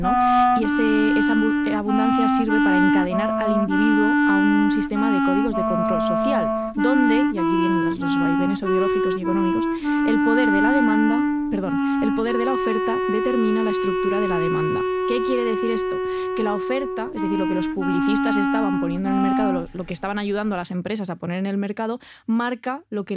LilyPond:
\new Staff \with { instrumentName = "clarinet" } { \time 4/4 \tempo 4 = 98 b4 d'2 c'4 | d'4 a4 d'2 | cis'4 a2 d'4 | e'4 cis'4 fis'4 e'4 |
d'2. cis'4 | fis'1~ | fis'1 | dis'4 cis'2 c'4 | }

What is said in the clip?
¿no? Y ese, esa abu- abundancia sirve para encadenar al individuo a un sistema de códigos de control social, donde, y aquí vienen las- los vaivenes sociológicos y económicos, el poder de la demanda, perdón, el poder de la oferta determina la estructura de la demanda. ¿Qué quiere decir esto? Que la oferta, es decir, lo que los publicistas estaban poniendo en el mercado, lo, lo que estaban ayudando a las empresas a poner en el mercado, marca lo que